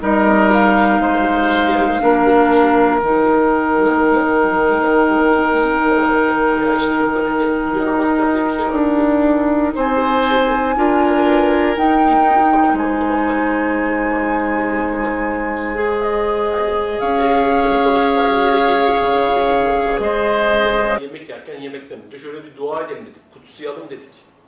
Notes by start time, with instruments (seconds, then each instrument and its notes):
0.00 bassoon G3, clarinet D#4, oboe A#4, flute D#5
0.53 flute F5
0.99 bassoon G#3, oboe C5
2.00 bassoon A#3, clarinet D4, oboe A#4
2.99 bassoon D#3, clarinet D#4, flute G5
7.77 bassoon D#4
8.73 bassoon D4
9.75 bassoon C4, oboe C5, flute G#5
10.76 bassoon D4, clarinet F4, oboe A#4
11.75 clarinet D#4, bassoon D#4, flute G5
12.73 bassoon G#3, oboe C5, flute G#5
15.75 clarinet G#4
16.00 flute D#5
16.99 bassoon C#4, oboe C#5, flute F5
19.01 bassoon C#3
19.99 bassoon G#3, oboe C5, flute D#5